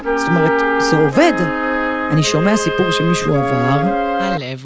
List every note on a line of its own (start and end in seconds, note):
0.00 1.10 A#3
0.00 1.09 C#4
0.00 1.12 G4
0.00 0.59 A#4
0.59 1.12 G#4
1.10 2.19 C4
1.10 2.20 D#4
1.10 2.21 G#4
1.10 3.30 D#5
2.20 3.31 G#3
2.20 4.37 G#4
2.20 3.32 C5
3.31 4.37 C#4
3.31 3.85 C#5
3.31 4.37 F5
3.85 4.37 C5